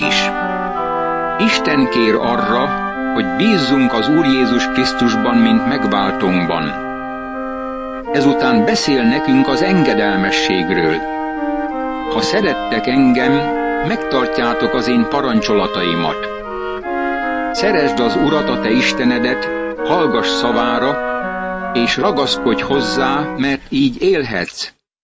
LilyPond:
<<
  \new Staff \with { instrumentName = "flute" } { \time 4/4 \tempo 4 = 82 g'2 c''4 d''4 | e''2 dis''2~ | dis''2. f''4 | g''1~ |
g''4 f''2 dis''4~ | dis''2. f''4~ | f''4 dis''8 cis''8 b'4 cis''4 | dis''4 cis''4 b'2 | }
  \new Staff \with { instrumentName = "oboe" } { \time 4/4 d'4 e'4. a'8 g'4~ | g'1~ | g'2. ais'4~ | ais'1 |
c''2 ais'8 gis'8 g'4~ | g'4 c''4. ais'8 gis'4 | ais'2 gis'4 fis'4~ | fis'2~ fis'8 f'8 fis'4 | }
  \new Staff \with { instrumentName = "clarinet" } { \time 4/4 b2 c'8 f'8 b4 | c'1~ | c'2. d'4 | dis'1~ |
dis'2 d'4 dis'4~ | dis'4 gis'4. fis'8 f'8 dis'8 | cis'4 dis'4. e'8 dis'8 cis'8~ | cis'8 b4 ais8 b8 cis'8 dis'4 | }
  \new Staff \with { instrumentName = "bassoon" } { \time 4/4 g8 fis8 e4 a4 g4 | c'2. c4~ | c2 c'4 ais4 | dis'4 dis2 dis'8 d'8 |
c'8 ais8 gis4 ais4 dis4~ | dis4 gis2 cis'8 c'8 | ais8 gis8 g4 gis4 ais4 | b4 fis4 gis4 fis4 | }
>>